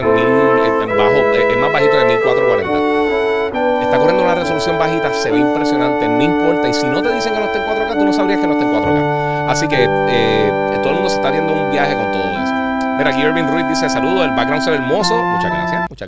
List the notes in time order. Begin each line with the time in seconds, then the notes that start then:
0.00 A3 C4 E4 A4
0.86 G#3 E4 B4 E5
1.75 A3 A4 C5
2.19 G4 B4
2.62 D4 F#4 A4 F#5
3.07 C#4 E4
3.51 B3 D4 B4 G5
4.40 C#4 E4 A4
5.28 D4 F#5
7.02 C#4 E4 G5
7.91 D4 F#5
8.84 D3
9.70 G3 B4 G5
12.34 C4 E4 C5
14.99 F3 F4 A5
15.46 E4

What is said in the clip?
en mil, en bajo, es más bajito de 1440. Está corriendo una resolución bajita, se ve impresionante, no importa. Y si no te dicen que no está en 4K, tú no sabrías que no está en 4K. Así que eh, todo el mundo se está viendo un viaje con todo eso. Mira, aquí Irving Ruiz dice: Saludos, el background se ve hermoso. Muchas gracias, muchas